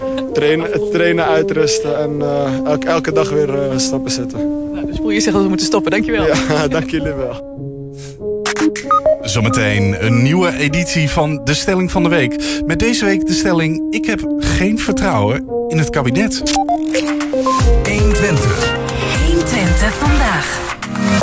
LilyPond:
\new Staff \with { instrumentName = "tuba" } { \time 4/4 \tempo 4 = 97 c'8 ais8 gis4 g8 a8 ais8 b8 | c'4 g4 c'4 d'4 | dis'2~ dis'16 c'4 cis'8.~ | cis'16 cis4 gis4 cis'4 c'8 ais16~ |
ais16 c'4 cis'2 d'8.~ | d'4 dis'2 d'4 | c'4 ais4 c'8 d'8 dis'8 d'8 | c'8 ais8 gis4 ais4 dis4 | }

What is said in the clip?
Trainen, trainen uitrusten en eh, elke, elke dag weer eh, stappen zetten. Nou, dus voel je zich dat we moeten stoppen. Dankjewel. Ja, dank jullie wel. Zometeen een nieuwe editie van de Stelling van de Week. Met deze week de stelling: Ik heb geen vertrouwen in het kabinet. 120. 120 vandaag.